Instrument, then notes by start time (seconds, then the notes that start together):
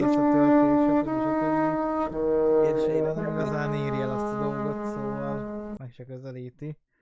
bassoon
0.00 D4
1.05 D#4
2.11 D#3
3.15 G#3